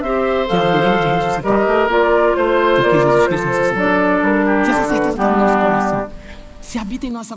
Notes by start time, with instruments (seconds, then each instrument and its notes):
0.00 bassoon C4, clarinet G4, oboe C5, flute E5
0.46 bassoon F3, clarinet A4, flute F5
1.43 bassoon G3, clarinet G4, oboe A#4, flute D#5
1.66 bassoon A3
1.87 bassoon A#3, clarinet F4, flute D5
2.35 bassoon A3, flute C5, oboe C5
2.82 bassoon A#3, flute D5
3.06 oboe A#4
3.26 bassoon F3, oboe A4, flute C5
3.74 bassoon F#3, clarinet D4, flute D5
4.22 bassoon G3, flute A#4
4.45 oboe G4
4.69 bassoon D3, flute A4
4.87 oboe F#4, flute B4
5.13 bassoon G3, clarinet B3, oboe D4, flute G4